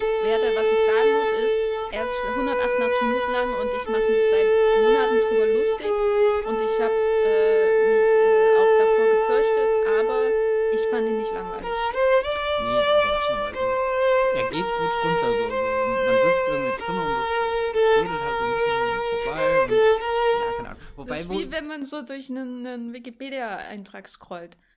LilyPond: \new Staff \with { instrumentName = "violin" } { \time 4/4 \tempo 4 = 93 a'2. b'4~ | b'2 a'2~ | a'4 gis'4 a'2~ | a'1~ |
a'2 ais'8 c''8 d''4~ | d''4 c''4. ais'4. | c''2 ais'4. a'8 | ais'2 c''8 a'8 ais'4 | }